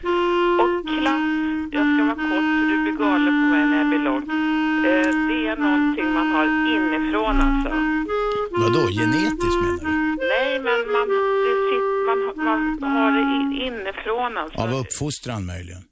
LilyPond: \new Staff \with { instrumentName = "clarinet" } { \time 4/4 \tempo 4 = 141 f'2 dis'2 | d'4 dis'2 d'4~ | d'2 dis'2~ | dis'4 d'4 dis'2~ |
dis'4 cis'4 dis'4 gis'4 | f'4 dis'4 f'4 dis'4 | c''4 ais'8 gis'8 g'2~ | g'4 dis'4 cis'2 | }